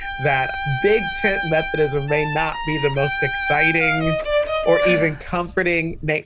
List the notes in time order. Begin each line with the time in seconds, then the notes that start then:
0.00 G5
2.07 A5
2.52 A#5
2.96 G5
3.80 F5
4.00 D#5
4.25 D5
4.46 D#5
4.66 D5